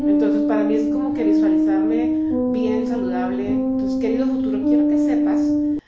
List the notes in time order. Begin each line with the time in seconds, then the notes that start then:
0.00 D4
1.15 D#4
2.30 B3
3.47 C4
4.61 D4